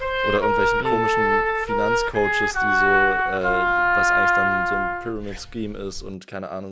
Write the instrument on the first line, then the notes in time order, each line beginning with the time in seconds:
oboe
0.00 C5
0.41 A#4
0.83 A4
1.67 A#4
2.13 G#4
2.53 F#4
3.42 F4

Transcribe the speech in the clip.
Oder irgendwelchen Mhm. komischen Finanzcoaches, die so, äh, was eigentlich dann so ein Pyramid-Scheme ist und keine Ahnung,